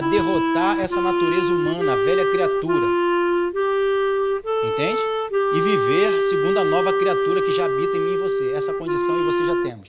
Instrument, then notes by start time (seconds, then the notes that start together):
clarinet
0.00 E4
0.88 F4
1.76 G4
2.65 F4
3.52 G4
4.44 A4
5.30 G4
8.84 F4